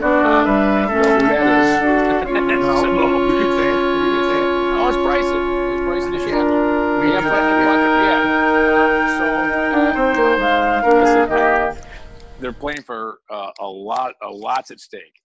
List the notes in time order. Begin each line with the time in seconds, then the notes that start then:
0.00 B3 D4 F#4 D5
0.22 A3
0.44 G3 B4 E5
0.87 C#4 A4
0.93 A3
1.36 D3 D4 F#5
1.79 D4 F#4
2.22 C#4 F4 C#5 G#5
6.29 D4 A#4
7.22 D#4 G5
8.24 D#3
9.48 D#4
9.71 D4
9.94 C4 C5
10.16 A#3
10.37 G#3 F5
10.82 A#3 D4 A#4
11.03 G#4
11.26 D#3 A#3 G4 D#5